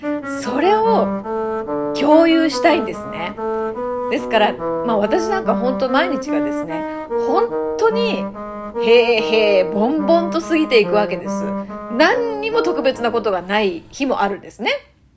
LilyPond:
\new Staff \with { instrumentName = "bassoon" } { \time 4/4 \tempo 4 = 144 d'8 cis'8 b8 a8 g4 a4 | d4 d'8 cis'8 b8 a8 gis4 | a4 b4 b,4 e4 | a4 g4 c'4 d'4 |
dis'4 ais4 dis4 g4 | gis4 ais4 dis2 | g4 gis4 f4 g4 | gis4 cis4 dis4 gis,4 | }